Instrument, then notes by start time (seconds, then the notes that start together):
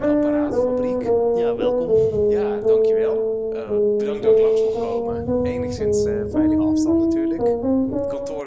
tuba
0.00 D4
0.51 B3
1.04 A#3
1.60 B3
1.87 A3
2.11 G#3
2.62 A3
3.67 G#3
4.22 A3
4.75 A#3
5.26 B3
5.78 G#3
6.33 D#4
6.85 E4
7.39 A#3
7.62 C4
7.91 C#4